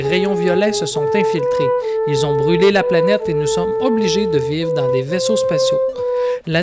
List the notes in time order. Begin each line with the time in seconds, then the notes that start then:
0.01 G#4
0.92 A4
1.37 B4
1.82 A4
2.76 B4
3.19 A4
4.59 B4
5.07 C5
5.94 B4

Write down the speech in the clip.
rayons violets se sont infiltrés. Ils ont brûlé la planète et nous sommes obligés de vivre dans des vaisseaux spatiaux. La